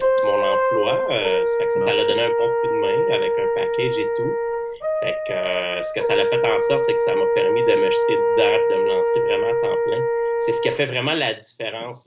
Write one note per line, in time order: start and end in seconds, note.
0.00 1.19 C5
1.20 4.80 A#4
4.80 5.99 D#5
5.99 10.79 A#4